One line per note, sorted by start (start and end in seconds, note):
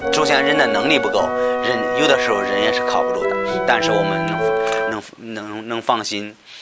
0.00 1.18 A#3
0.00 1.16 C#4
0.00 1.17 C#5
0.00 1.17 F#5
1.16 3.19 B3
1.16 3.20 F#4
1.16 4.36 B4
1.16 3.20 D#5
3.19 3.48 G3
3.19 4.95 E4
3.19 3.48 E5
3.48 3.80 F#3
3.48 3.77 F#5
3.79 4.37 E3
3.79 4.95 G5
4.36 4.95 A3
4.36 4.94 C#5